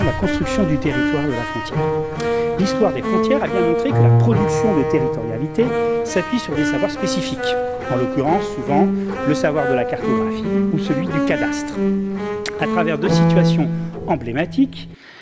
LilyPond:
\new Staff \with { instrumentName = "double bass" } { \time 4/4 \tempo 4 = 138 dis'8 d'8 c'4 d'4 dis'4 | dis4 ais4 c'4 a4 | ais4 ais,4 dis2~ | dis4 ais4 dis'4 d'4 |
c'4 b4 c'4 gis4 | g4 c'4 b4 a4 | g4 c'8 cis'8 d'4 g4 | gis4 a4 e2 | }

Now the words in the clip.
de la construction du territoire de la frontière. L'histoire des frontières a bien montré que la production de territorialité s'appuie sur des savoirs spécifiques, en l'occurrence souvent le savoir de la cartographie ou celui du cadastre. À travers deux situations emblématiques,